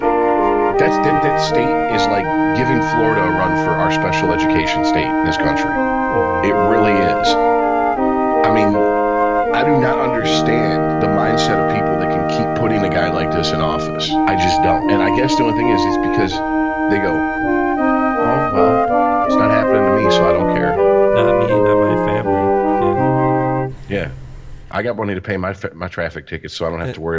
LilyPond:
<<
  \new Staff \with { instrumentName = "flute" } { \time 4/4 \tempo 4 = 81 ais'4 dis''4 f''4 g''4~ | g''2~ g''16 f''8 g''4~ g''16~ | g''8. f''2 dis''4 f''16~ | f''4~ f''16 dis''2~ dis''8.~ |
dis''2. g''4 | ais''4. gis''8 g''2~ | g''4 f''4 dis''4 d''8 dis''16 f''16 | d''4 c''4 b'4 c''4 | }
  \new Staff \with { instrumentName = "flute" } { \time 4/4 f'4 g'4 ais'2~ | ais'2.~ ais'8. c''16~ | c''4.~ c''16 ais'8 gis'8 g'4 c''16~ | c''8. ais'4 g'2~ g'16~ |
g'2. ais'4~ | ais'1 | dis''4. d''4 c''4 b'16 a'16 | b'4 c''8 gis'8 g'2 | }
  \new Staff \with { instrumentName = "saxophone" } { \time 4/4 d'4 dis'4. d'8 dis'4~ | dis'1~ | dis'4.~ dis'16 d'4 dis'4~ dis'16~ | dis'8. d'4 ais2~ ais16~ |
ais2. dis'4 | f'8 dis'8 f'4 dis'4. f'8 | dis'8 d'8 c'8 d'8 dis'8 g'8 gis'8 d'8 | g'8 f'8 dis'4 d'8 dis'16 f'16 dis'4 | }
  \new Staff \with { instrumentName = "tuba" } { \time 4/4 ais8 gis8 g8 dis8 ais4 dis4~ | dis4.~ dis16 dis'4. d'8 c'16~ | c'16 ais8 gis4 ais4 c'8 ais8 gis16~ | gis8. ais4 dis2~ dis16~ |
dis2. dis'4 | d'2 dis'4. d'8 | c'8 ais8 a8 b8 c'4 f4 | g4 gis8 f8 g4 c4 | }
>>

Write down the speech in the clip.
that's that that state is like giving Florida a run for our special education state in this country. Mm-hmm. It really is. I mean, I do not understand the mindset of people that can keep putting a guy like this in office. I just don't. And I guess the only thing is, it's because they go, "Oh well, it's not happening to me, so I don't care." Not me, not my family. Yeah. Yeah, I got money to pay my my traffic tickets, so I don't have to worry